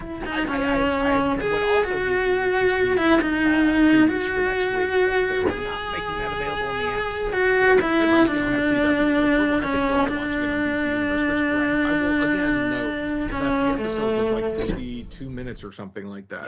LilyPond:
\new Staff \with { instrumentName = "cello" } { \time 4/4 \tempo 4 = 131 e'8 dis'8 cis'2 gis'4 | fis'2~ fis'8 e'8 dis'4~ | dis'4 fis'2. | gis'1 |
fis'4 e'4 d'2~ | d'4 cis'4 d'2~ | d'1~ | d'4 cis'4 a2 | }